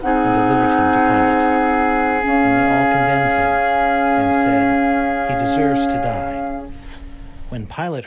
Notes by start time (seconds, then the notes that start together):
0.00 C4 D#4 G#4 F#5
2.20 C#4 F5